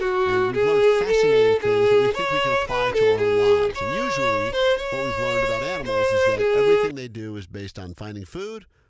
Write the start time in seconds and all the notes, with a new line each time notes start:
0.00 F#4
0.53 G#4
1.06 A4
1.61 G#4
2.14 C#5
2.67 B4
2.93 A4
3.18 G#4
3.74 C#5
4.52 C5
4.77 C#5
5.85 C5
6.37 G#4